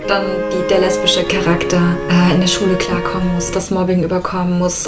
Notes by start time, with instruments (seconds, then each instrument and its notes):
0.00 cello G#3, viola D#4, violin G#4 C5
1.21 cello C#3, viola F4, violin C#5
2.39 cello A#3, violin A#4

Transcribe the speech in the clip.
dann die, der lesbische Charakter äh, in der Schule klarkommen muss, das Mobbing überkommen muss,